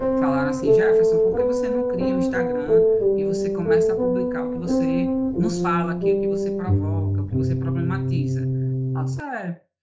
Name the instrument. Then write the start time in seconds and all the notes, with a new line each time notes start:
tuba
0.00 C4
0.65 A3
1.33 B3
2.00 C4
2.33 B3
2.67 A3
2.99 G3
3.65 A3
3.97 B3
4.67 C4
5.35 F3
6.01 G3
6.66 G2
7.32 C3